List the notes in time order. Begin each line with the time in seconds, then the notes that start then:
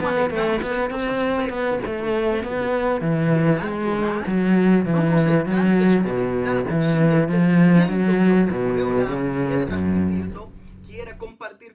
0.00 B3
0.30 A3
0.62 B3
0.90 C4
1.49 B3
1.85 A3
2.43 B3
3.01 E3
3.61 G#3
4.26 F#3
4.85 E3
5.45 F#3
6.04 B2
6.69 E3
7.28 F3
7.88 F#3
8.50 B2
9.07 C#3
9.69 F#2